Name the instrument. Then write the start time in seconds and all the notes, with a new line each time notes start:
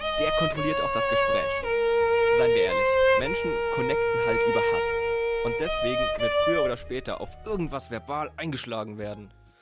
violin
0.00 D#5
0.56 C#5
1.63 A#4
2.68 C5
3.22 A#4
5.64 D#5
6.19 D5